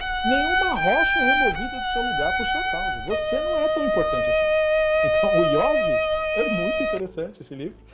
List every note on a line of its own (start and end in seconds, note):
0.00 0.75 F#5
0.75 1.53 G5
1.55 3.09 F#5
3.09 6.99 D#5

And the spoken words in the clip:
nenhuma rocha é removida do seu lugar por sua causa. Você não é tão importante assim. Então, o Iov é muito interessante esse livro,